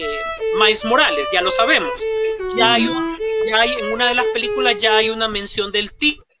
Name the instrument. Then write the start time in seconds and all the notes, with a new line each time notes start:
violin
0.00 E5
0.39 A4
0.80 D5
1.38 C5
1.78 B4
1.99 A4
2.39 F#4
2.79 E4
3.18 A4
3.60 D5
3.77 C#5
3.96 B4
4.17 A4
4.41 G#4
4.81 A4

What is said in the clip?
eh, Miles Morales, ya lo sabemos. Ya hay un, ya hay en una de las películas ya hay una mención del